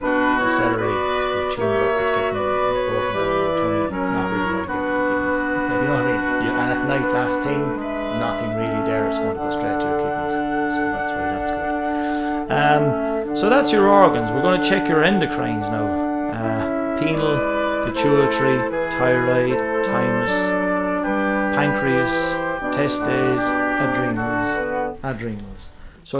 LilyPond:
<<
  \new Staff \with { instrumentName = "flute" } { \time 4/4 \tempo 4 = 77 b'8 cis''8 d''4 e''4 d''8 cis''8 | d''4 cis''4 b'2~ | b'2 e''2 | fis''1 |
e''4 fis''2.~ | fis''4 e''4 d''4 c''4 | b'4 c''4 d''4 b'4~ | b'8 c''8 d''2 a'8 b'8 | }
  \new Staff \with { instrumentName = "oboe" } { \time 4/4 fis'4 b'4 cis''4 b'4~ | b'4 ais'4 fis'2~ | fis'2 b'4 a'4~ | a'1~ |
a'1~ | a'2 b'4 a'4 | gis'4 a'2 g'4~ | g'4. fis'8 g'4 fis'4 | }
  \new Staff \with { instrumentName = "clarinet" } { \time 4/4 d'8 e'8 fis'4 g'8 fis'4. | g'8 e'8 cis'8 d'16 e'16 d'2~ | d'2. cis'4 | d'1 |
cis'4 d'2.~ | d'4 e'2.~ | e'2 d'2 | e'4 d'2~ d'8 b8 | }
  \new Staff \with { instrumentName = "bassoon" } { \time 4/4 b,4 b4 ais4 b4 | e4 fis4 b2 | b,4 b8 a8 gis4 a4 | d2 d'2 |
a4 d2. | d'4 cis'4 gis4 a4 | e4 a8 g8 fis4 g4 | e4 b,8 a,8 b,8 c8 d4 | }
>>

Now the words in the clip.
The celery, you're chewing it up. It's getting broken down in your tummy. Not really going to get to the kidneys. Okay. You know what I mean? Yeah. And at night, last thing, nothing really there. It's going to go straight to your kidneys. So that's why that's good. Um, so that's your organs. We're going to check your endocrines now. Uh, pineal, pituitary, thyroid, thymus, pancreas, testes, adrenals, adrenals. So